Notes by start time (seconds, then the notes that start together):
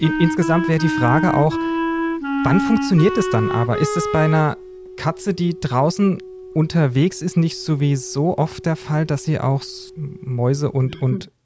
0.00 D#4
0.37 E4
0.75 D#4
1.47 E4
2.20 C#4
2.94 F#4
3.69 G#4
4.42 F#4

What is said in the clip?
In, insgesamt wäre die Frage auch, wann funktioniert es dann aber? Ist es bei einer Katze, die draußen unterwegs ist nicht sowieso oft der Fall, dass sie auch Mäuse und, mhm. und